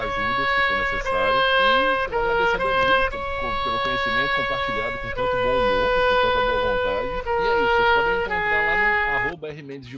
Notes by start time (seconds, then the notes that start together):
0.00 C#5
1.04 C5
2.11 A#4
2.58 C5
3.10 C#5
5.16 B4
7.25 A#4
8.29 G#4